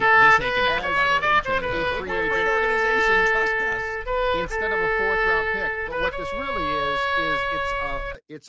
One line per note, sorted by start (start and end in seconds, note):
0.00 0.40 A4
0.40 0.81 B4
0.82 1.21 C#5
1.21 1.41 D5
1.44 1.61 C5
1.61 2.01 B4
2.08 4.05 A4
4.05 4.46 B4
4.50 5.90 A4
5.90 6.11 B4
6.11 8.15 C#5